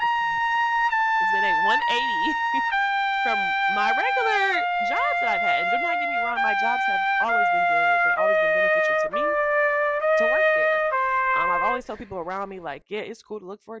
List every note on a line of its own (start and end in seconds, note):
0.00 0.90 A#5
0.90 1.80 A5
1.80 2.71 A#5
2.71 4.52 G5
4.52 6.34 F5
6.35 7.26 G5
7.27 8.17 F5
8.17 9.07 D#5
9.12 10.00 D5
10.00 10.91 D#5
10.91 11.82 C5